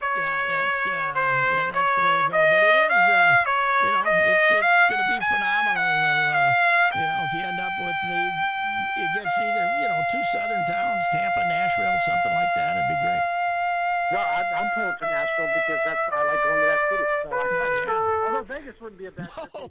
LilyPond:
\new Staff \with { instrumentName = "trumpet" } { \time 4/4 \tempo 4 = 104 cis''2 c''4 cis''4 | dis''4 f''4 cis''4 dis''4 | f''8 fis''8 gis''4 fis''4 f''4 | g''1 |
f''1~ | f''1~ | f''2 e''2 | d''2 b'4 a'4 | }